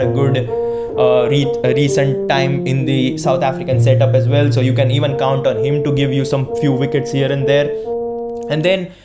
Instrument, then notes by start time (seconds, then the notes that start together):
tuba
0.00 A#2
0.47 A#3
0.94 A3
1.42 A#3
1.63 A3
1.86 G3
2.32 F3
2.77 D#3
3.23 F3
3.70 A#2
5.07 A#3
5.52 A3
6.47 A#3
7.39 A3
7.84 A#3